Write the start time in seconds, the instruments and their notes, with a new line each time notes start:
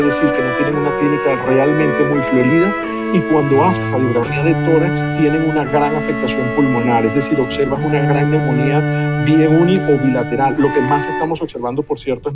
0.00 double bass B3, cello D4, saxophone B4, trumpet D5
0.37 cello E4
0.70 double bass F#3, cello F#4, saxophone A#4, trumpet C#5
1.41 double bass B3, saxophone B4, trumpet D5
1.76 double bass A3
2.11 double bass G#3, cello E4, trumpet E5
2.81 double bass A3, saxophone A4, trumpet C#5
3.52 double bass A2
4.24 double bass D3, cello D4, trumpet F#5
5.65 double bass A3, cello C#4, trumpet E5
7.75 double bass D3, cello D4, trumpet F#5
10.59 double bass D4, cello F#4, trumpet A5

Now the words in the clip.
decir que no tienen una clínica realmente muy florida, y cuando haces radiografía de tórax tienen una gran afectación pulmonar, es decir, observas una gran neumonía bien uni o bilateral. Lo que más estamos observando, por cierto, es